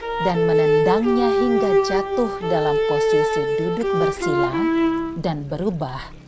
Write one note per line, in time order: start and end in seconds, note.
0.00 0.33 A#4
0.33 1.03 A4
1.03 2.40 G4
2.40 3.80 A4
3.81 4.16 G4
4.20 4.52 F4
4.52 5.21 E4